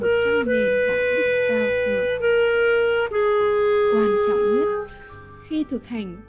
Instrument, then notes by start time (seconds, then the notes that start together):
clarinet
0.00 A#4
0.45 B4
2.20 A#4
3.10 G#4